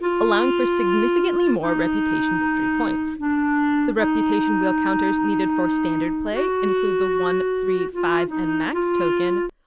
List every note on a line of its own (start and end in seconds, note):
0.00 1.58 F4
1.59 3.17 D#4
3.17 3.95 D4
3.95 6.32 D#4
6.32 7.90 F#4
7.92 8.27 F4
8.27 8.67 D#4
8.72 9.50 F4